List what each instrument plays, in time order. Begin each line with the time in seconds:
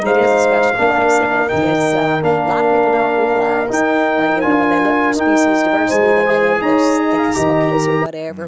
0.00 tuba G#3, trombone D#4, horn C5, trumpet F5
0.77 tuba A#3, trombone D4, horn A#4
1.48 tuba D#3, trombone D#4, trumpet G5
2.21 tuba A#3, trombone D4, trumpet F5
3.69 trombone D#4, tuba D#4, trumpet G5
4.41 tuba D4, trombone F4, trumpet G#5
5.14 trombone D#4, tuba D#4, trumpet G5
5.86 tuba G#3, horn C5, trumpet G#5
6.26 trombone G#4
6.61 tuba D#4, horn C#5, trumpet A#5
6.98 horn D#5
7.17 horn F5
7.33 tuba D#3, trombone G4, horn D#5
7.71 horn A#4